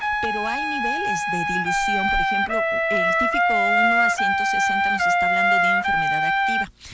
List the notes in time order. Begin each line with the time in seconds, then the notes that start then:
0.00 G#5
1.64 G5
2.49 E5
3.31 F5
4.16 G5
4.99 F5
5.84 G5